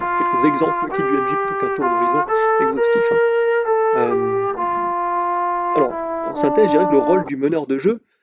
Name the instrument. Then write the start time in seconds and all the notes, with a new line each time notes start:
trombone
0.00 F4
0.91 G4
1.81 F4
2.28 A4
2.76 A#4
3.65 A4
4.09 G4
4.56 F4
5.89 E4
6.34 D4